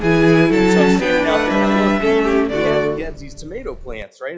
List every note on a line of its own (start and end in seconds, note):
0.00 0.50 E3
0.00 0.76 E4
0.00 0.49 G#4
0.00 0.52 G#5
0.49 0.99 F#3
0.49 0.99 A4
0.49 1.00 A5
0.76 1.01 C#4
0.99 1.24 B3
0.99 2.01 D4
0.99 2.00 B4
0.99 1.25 G5
1.25 1.50 A3
1.25 1.50 F#5
1.50 2.00 G3
1.50 2.49 E5
2.00 2.50 A3
2.00 2.50 C#4
2.00 2.24 A4
2.24 2.49 G4
2.49 3.00 D3
2.49 3.00 A3
2.49 3.02 F#4
2.49 2.99 D5